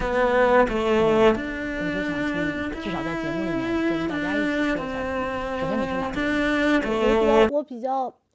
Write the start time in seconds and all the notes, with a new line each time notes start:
0.00 B3
0.68 A3
1.35 D4
2.73 E4
4.09 D4
4.77 C4
6.14 D4
6.84 A3